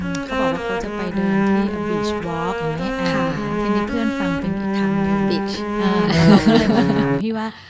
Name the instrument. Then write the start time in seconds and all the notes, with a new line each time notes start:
cello
0.01 C#4
0.29 C4
0.55 A#3
0.84 G#3
1.12 G3
1.67 G#3
2.23 A#3
2.78 C4
3.35 G#3
3.88 C#4
4.42 G3
5.55 G#3
6.11 E3
6.36 D#3
6.66 C#3